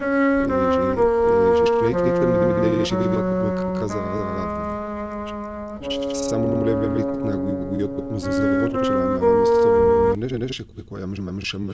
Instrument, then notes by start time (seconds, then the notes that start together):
bassoon
0.00 C#4
0.48 C4
0.95 A#3
1.91 F3
2.89 F#3
3.88 G#3
5.80 C#3
8.20 C#4
8.72 C4
9.19 A#3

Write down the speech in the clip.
אה, ששני תלמידים מדי ישיבת מרכז הרב ששמו לב להתנהגויות מזוזרות של המסצוב עם הנשק, הוא היה משמן